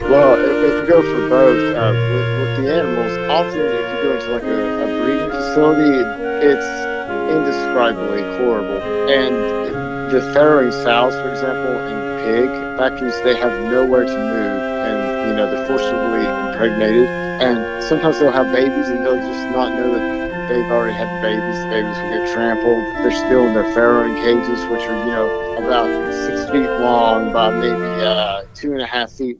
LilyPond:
<<
  \new Staff \with { instrumentName = "clarinet" } { \time 4/4 \tempo 4 = 68 ais'4. c''8 cis''4 c''4 | cis''4 dis''4 f''4 fis''4 | f''4 dis''2 f''4~ | f''2.~ f''8. e''16~ |
e''4.~ e''16 f''4 gis''4 g''16~ | g''2. a''4~ | a''1~ | a''4 g''4 f''4. dis''8 | }
  \new Staff \with { instrumentName = "clarinet" } { \time 4/4 f'4 g'8 a'8 ais'4 a'4 | ais'4 gis'2 ais'4 | f'4 ais'4 gis'2~ | gis'2~ gis'8. ais'4 c''16~ |
c''2.~ c''8. cis''16~ | cis''8. c''2.~ c''16~ | c''2 e''4 a'4 | d''4 g'4 c''8 ais'8 a'4 | }
  \new Staff \with { instrumentName = "cello" } { \time 4/4 d'4 dis'4 f'2~ | f'4 dis'4 cis'2~ | cis'2 c'4 cis'4~ | cis'2~ cis'8. f'4 g'16~ |
g'4.~ g'16 c'4 f'4~ f'16~ | f'4.~ f'16 e'4~ e'16 f'4~ | f'2 e'4 f'4~ | f'4 e'8 d'8 c'4 f'4 | }
  \new Staff \with { instrumentName = "tuba" } { \time 4/4 ais4 dis4 ais,4 f4 | ais4 c'4 cis'4 ais4 | gis4 fis4 gis4 cis4~ | cis2 cis'4.~ cis'16 c'16~ |
c'4.~ c'16 gis8 g8 f4 ais16~ | ais8. c'2~ c'16 f4~ | f4 f'8 e'8 d'8 cis'8 d'8 c'8 | ais8 a8 ais4 a4 f4 | }
>>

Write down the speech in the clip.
Well, if, if we go for both, uh, with, with the animals, often if you go into like a, a breeding facility, it's indescribably horrible. and the farrowing sows, for example, in pig factories, they have nowhere to move, and you know they're forcibly impregnated, and sometimes they'll have babies, and they'll just not know that they've already had the babies. The babies will get trampled. They're still in their farrowing cages, which are you know about six feet long by maybe uh, two and a half feet